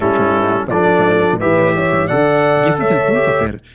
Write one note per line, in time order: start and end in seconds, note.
0.00 0.68 G3
0.00 0.70 C#4
0.00 0.68 E4
0.00 0.68 A4
0.69 1.39 F3
0.69 1.40 D4
0.69 1.39 A4
0.69 1.39 D5
1.39 2.09 E3
1.39 2.09 G4
1.39 1.74 B4
1.39 2.07 E5
1.74 2.08 C#5
2.07 2.79 D3
2.07 3.13 A4
2.07 2.77 D5
2.07 2.77 F#5
2.79 3.47 A3
2.79 3.47 C#5
2.79 3.47 E5
3.14 3.47 G4